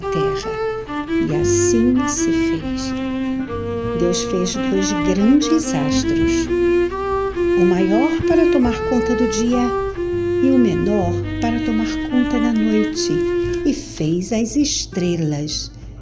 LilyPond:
\new Staff \with { instrumentName = "viola" } { \time 4/4 \tempo 4 = 139 g'4 a'4 d'8 e'8 f'4~ | f'8 d'8 e'4 c'2 | ais2~ ais8 c'8 d'4 | c'8 ais8 c'4 e'4 f'4 |
g'4 f'4 e'4 f'4 | a'2 g'4 f'4~ | f'2 dis'2 | d'4 dis'4 f'2 | }